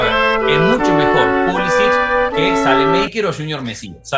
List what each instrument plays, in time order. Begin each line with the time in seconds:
0.00 bassoon A3, clarinet A4, oboe C5, flute E5
0.40 clarinet G4, oboe B4
0.77 bassoon D4, clarinet F#4, oboe A4, flute F#5
1.17 bassoon C#4
1.52 bassoon B3, clarinet B4, oboe D5, flute G5
2.29 bassoon C#4, clarinet A4, oboe E5, flute A5
2.66 clarinet G4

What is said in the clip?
A ver, es mucho mejor Pulisic que Salemaker o Junior Mesías.